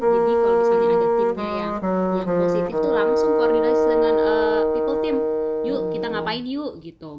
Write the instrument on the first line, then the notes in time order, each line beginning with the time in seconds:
bassoon
0.00 A#3
1.36 G#3
1.81 F#3
2.25 F3
2.70 D#3